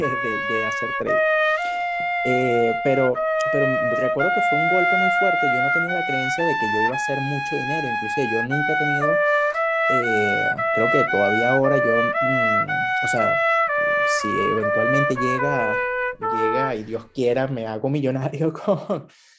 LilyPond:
\new Staff \with { instrumentName = "trumpet" } { \time 4/4 \tempo 4 = 115 cis''2 dis''4 f''4~ | f''2 dis''2 | f''2.~ f''16 fis''8.~ | fis''16 a''4 gis''2~ gis''8.~ |
gis''16 fis''4 d''4 e''4 fis''8.~ | fis''16 e''4 fis''4 d''4 e''8.~ | e''16 fis''4 e''4 d''4 cis''8. | d''4 cis''8 b'4. a'4 | }